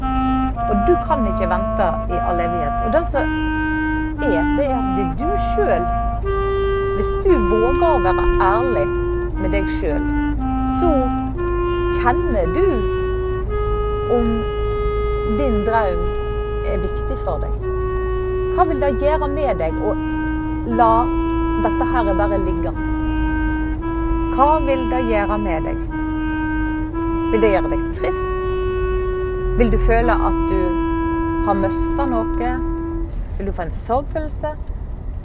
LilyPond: \new Staff \with { instrumentName = "clarinet" } { \time 4/4 \tempo 4 = 58 c'8 ais8 a4 ais4 dis'4 | d'8 c'8 ais4 g'4 f'4~ | f'4 dis'8 d'8 c'4 f'4 | fis'4 gis'2.~ |
gis'4 fis'2 dis'4 | e'2 dis'4 e'4~ | e'4 dis'4 e'4 fis'4~ | fis'4 e'2. | }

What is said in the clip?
Og du kan ikke vente i all evighet. Og det som er, det er at det er du sjøl Hvis du våger å være ærlig med deg sjøl, så kjenner du om din drøm er viktig for deg. Hva vil det gjøre med deg å la dette her bare ligge? Hva vil det gjøre med deg? Vil det gjøre deg trist? Vil du føle at du har mista noe? Vil du få en sorgfølelse?